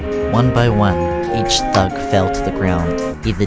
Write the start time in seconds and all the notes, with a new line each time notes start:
0.00 G#3 C4 G#4 D#5
0.33 G3 A#4
0.64 F3 F4 C5 G#5
1.26 A#3 C#5 G5
1.57 C4 D#4 D#5
1.89 C#4 G#4 F5
2.50 G3 A#4 D#5
2.81 A3 C4 C5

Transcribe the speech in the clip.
One by one, each thug fell to the ground, either